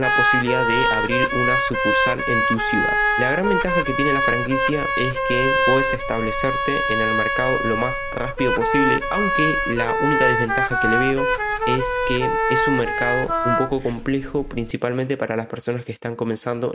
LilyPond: \new Staff \with { instrumentName = "oboe" } { \time 4/4 \tempo 4 = 140 gis'4 ais'4. c''8 cis''4 | c''4 cis''4 gis'2 | ais'8 c''8 cis''4. c''8 cis''4 | c''2 cis''2~ |
cis''2.~ cis''8 b'8 | a'4 cis''4.~ cis''16 b'16 a'4~ | a'8 g'8 fis'4 b'8 gis'8 a'8 b'8~ | b'8 a'4. gis'4 e'4 | }